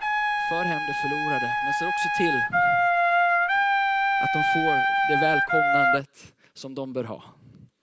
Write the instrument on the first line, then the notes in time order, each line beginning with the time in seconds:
trumpet
0.00 G#5
2.51 F5
3.48 G5
5.49 F5